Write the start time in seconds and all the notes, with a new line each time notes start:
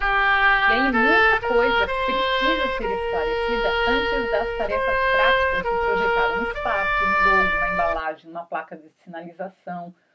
0.00 G4
0.92 A4
1.41 A#4
1.87 C5
2.82 A#4
4.70 C5
5.63 A#4
6.54 D5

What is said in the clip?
E aí muita coisa precisa ser esclarecida antes das tarefas práticas de projetar um espaço, um logo, uma embalagem, uma placa de sinalização